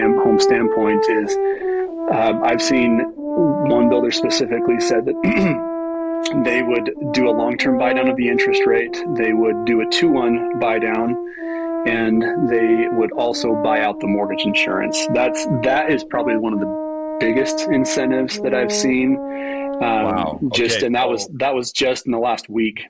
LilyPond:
\new Staff \with { instrumentName = "horn" } { \time 4/4 \tempo 4 = 95 g'4 a'4 g'8 fis'8 e'4~ | e'4 d'4. e'8 f'4 | e'2. d'4 | c'4 g'4 f'2~ |
f'2 e'4 f'4~ | f'8. dis'16 d'4 dis'2~ | dis'4. d'8 dis'2~ | dis'4 gis4 cis'2 | }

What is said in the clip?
home standpoint is uh, I've seen one builder specifically said that they would do a long-term buy down of the interest rate. They would do a two-one buy down and they would also buy out the mortgage insurance. That's that is probably one of the biggest incentives that I've seen. Um, wow. Just okay. and that was that was just in the last week.